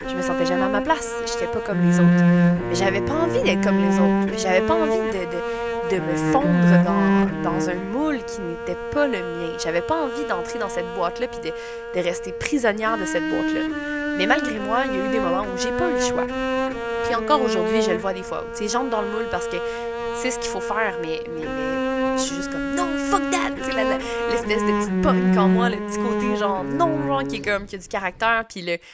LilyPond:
\new Staff \with { instrumentName = "cello" } { \time 4/4 \tempo 4 = 70 c'4 ais4 f4 ais,4 | g4 a4 ais4 dis8 f8 | g8 dis8 ais2.~ | ais2. dis'4 |
d'4 c'4 b4 c'8 ais8 | a4 ais2.~ | ais4 c'4 cis'4. c'8 | ais8 gis8 fis4 gis4 cis4 | }